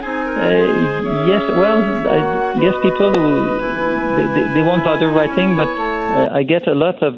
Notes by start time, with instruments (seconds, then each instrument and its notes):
0.00 bassoon C4, clarinet D#4, oboe G#4, flute G#5
0.25 oboe A#4
0.51 bassoon G#3, clarinet G#4, oboe C5
1.02 bassoon C#4, oboe C#5, flute E5
2.03 bassoon A#3, clarinet F#4, flute F#5
2.55 bassoon B3, oboe B4, flute D#5
3.59 bassoon E3, clarinet E4, flute G#5
4.74 bassoon E4
5.00 bassoon D#4
5.24 bassoon C#4, oboe C#5
5.53 bassoon B3
5.76 bassoon A3, flute A5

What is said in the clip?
uh, yes, well, I guess people who they, they, they won't bother writing, but uh, I get a lot of.